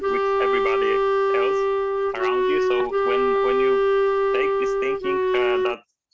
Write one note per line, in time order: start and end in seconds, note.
0.00 2.14 G4
2.15 2.87 F#4
2.89 5.00 G4
5.00 5.72 F#4